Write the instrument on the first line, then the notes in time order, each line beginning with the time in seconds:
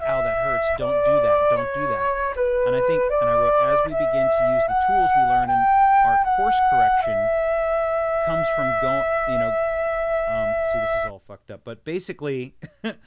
flute
0.00 E5
0.80 D5
1.56 C#5
2.35 B4
3.10 D5
3.90 E5
4.68 F#5
5.46 G5
6.24 F#5
7.02 E5